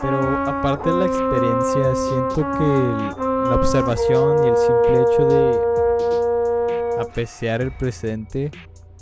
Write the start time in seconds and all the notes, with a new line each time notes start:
0.00 C#4
0.82 C4
2.38 C#4
3.16 C4
3.94 A#3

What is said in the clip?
Pero aparte de la experiencia, siento que la observación y el simple hecho de apreciar el presente